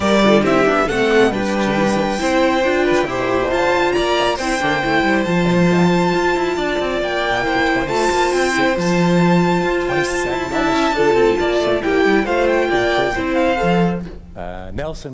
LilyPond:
<<
  \new Staff \with { instrumentName = "violin" } { \time 4/4 \tempo 4 = 137 d''4 e''4 fis''4 g''4~ | g''1 | a''4 ais''4 g''2 | a''1 |
g''2 a''4 g''4 | a''2~ a''8 g''8 a''4~ | a''2. g''4 | f''8 g''2 f''4. | }
  \new Staff \with { instrumentName = "violin" } { \time 4/4 ais'8 a'8 g'4 a'4 b'4~ | b'4 c''4. b'8 c''4~ | c''4 d''4 c''2~ | c''2. d''4~ |
d''4 c''2.~ | c''1 | e''4 a'4 d''4 g'4 | c''4 d''4 c''2 | }
  \new Staff \with { instrumentName = "viola" } { \time 4/4 g'8 f'8 e'8 d'8 c'4 d'4~ | d'4 e'4 f'4 g'4 | f'2 e'8 d'8 e'4 | f'1~ |
f'4 e'4 f'4. e'8 | f'1 | e'4 f'2 e'4 | f'2 e'4 a'4 | }
  \new Staff \with { instrumentName = "cello" } { \time 4/4 g4 c'8 b8 a4 g4~ | g4 c'4 d'4 e'4 | f'4 ais4 c'8 ais8 a8 g8 | f2 f'8 e'8 d'8 c'8 |
ais2 a8 ais8 c'4 | f2 f'4. e'8 | d'8 cis'8 d'8 c'8 ais8 a8 ais8 g8 | a4 ais4 c'4 f4 | }
>>